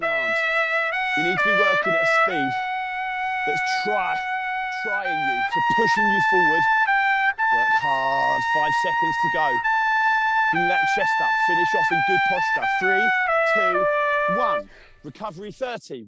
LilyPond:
\new Staff \with { instrumentName = "trumpet" } { \time 4/4 \tempo 4 = 131 e''2 fis''4 d''4 | e''4 fis''2.~ | fis''2. g''4 | ais''4 a''2 g''4 |
a''4 ais''2.~ | ais''4 a''2 g''4 | a''2 g''4 a''8 g''8 | fis''4 e''4 d''2 | }